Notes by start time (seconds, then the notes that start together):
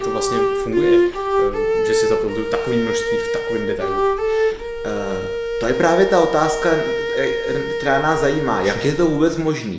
0.00 G4
0.72 F4
1.14 G4
1.53 A4
2.28 A#4
3.80 G4
4.18 A4
4.59 A#4